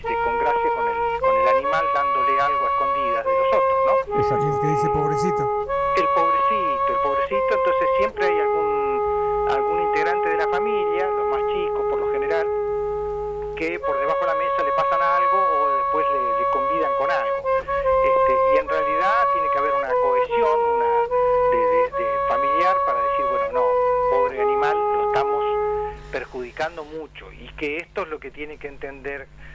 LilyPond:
\new Staff \with { instrumentName = "saxophone" } { \time 4/4 \tempo 4 = 74 ais'4. c''8 cis''2 | c''4 gis'2 cis''4~ | cis''4 c''4 gis'2~ | gis'1~ |
gis'4 cis''2.~ | cis''4. c''16 cis''16 c''4 cis''4~ | cis''8 b'8 ais'4 b'4 cis''4~ | cis''4 b'4 gis'2 | }